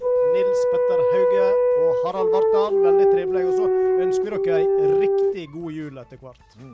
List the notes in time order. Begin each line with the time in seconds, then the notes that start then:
0.00 B4
2.16 A4
2.67 G4
3.20 F#4
4.29 G4